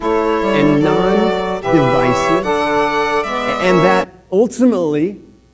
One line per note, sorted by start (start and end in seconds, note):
0.00 0.41 A3
0.00 0.77 E4
0.00 1.63 A4
0.00 0.80 C#5
0.41 0.80 G3
0.80 1.61 F#3
0.80 1.60 F#4
0.80 1.61 D5
1.60 2.42 E3
1.60 2.41 G4
1.60 2.02 B4
1.60 2.43 E5
2.02 2.43 C#5
2.42 3.23 D3
2.42 3.24 A4
2.42 3.63 D5
2.42 3.23 F#5
3.23 3.64 G#3
3.23 3.65 B3
3.23 4.04 E5
3.63 4.04 A#3
3.63 4.04 C#4
3.63 4.04 C#5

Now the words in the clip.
and non divisive, and that ultimately